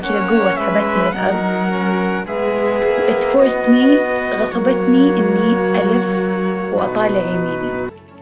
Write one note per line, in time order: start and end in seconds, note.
0.00 0.56 A#3
0.00 1.13 C#4
0.00 0.58 C#5
0.00 0.55 F#5
0.55 1.12 G#3
0.55 1.14 B4
0.55 1.11 E5
1.11 2.25 F#3
1.11 1.69 D#4
1.11 2.25 A#4
1.11 2.24 F#5
1.69 2.25 C#4
2.25 2.81 G#3
2.25 4.52 B3
2.25 3.38 G#4
2.25 3.38 E5
2.83 3.37 A#3
3.37 4.51 B3
3.37 7.89 F#4
3.37 4.50 D#5
4.50 6.78 F#3
4.50 6.78 A#3
4.50 6.77 C#5
6.77 7.89 B2
6.77 7.89 D#4
6.77 7.89 B4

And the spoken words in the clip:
كذا قوة سحبتني للأرض. و it forced me غصبتني إني ألف وأطالع يميني.